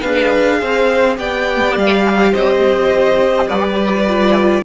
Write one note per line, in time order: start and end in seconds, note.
0.00 0.62 D4
0.00 1.16 G#4
0.00 0.58 B4
0.00 1.15 F5
0.60 1.18 C4
0.60 1.18 C5
1.16 1.75 B3
1.16 4.05 G4
1.16 2.31 D5
1.16 1.76 G5
1.76 2.33 G3
1.76 2.34 F5
2.31 3.50 C4
2.31 3.47 C5
2.31 3.49 D#5
3.47 4.62 G3
3.47 4.62 B4
3.47 4.62 D5
4.07 4.62 F4